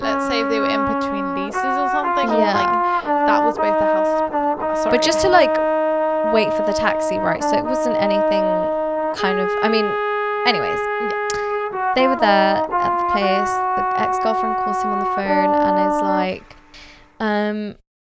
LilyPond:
\new Staff \with { instrumentName = "trombone" } { \time 4/4 \tempo 4 = 118 cis'2. fis'4 | f'8 dis'8 f'4 d'4 dis'4~ | dis'8 d'8 dis'2.~ | dis'2~ dis'8 d'8 dis'4~ |
dis'2 gis'2~ | gis'2. fis'8 f'8 | dis'4 f'4 fis'2~ | fis'2 d'2 | }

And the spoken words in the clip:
let's say if they were in between leases or something or like that was both the houses but that, uh, sorry But just to like wait for the taxi, right? So it wasn't anything kind of. I mean, anyways. Yeah. They were there at the place. The ex girlfriend calls him on the phone and is like, um,